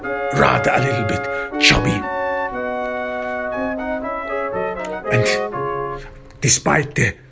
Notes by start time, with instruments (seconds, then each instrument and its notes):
0.00 tuba C#4, trombone G#4, horn C#5, trumpet F5
1.51 tuba D4, trombone F#4, horn A4, trumpet F#5
1.73 horn B4, trumpet G#5
2.01 tuba C#4, horn C#5, trumpet A5
2.52 tuba B3, horn D#5, trumpet F#5
3.50 tuba C4, trumpet G#5
3.77 trombone D#4, trumpet F#5
4.01 tuba C#4, trombone E4, trumpet E5
4.25 trombone G#4, horn C#5
4.51 tuba F#3, trombone A4, trumpet D#5
4.73 trombone D#4, horn C5, trumpet E5
4.86 horn A#4, trumpet F#5
5.02 tuba G#3, trombone G#4, horn C5, trumpet D#5
5.26 trombone F#4
5.51 tuba C#3, trombone F4, horn G#4, trumpet C#5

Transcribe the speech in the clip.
Rather a little bit chubby. And despite the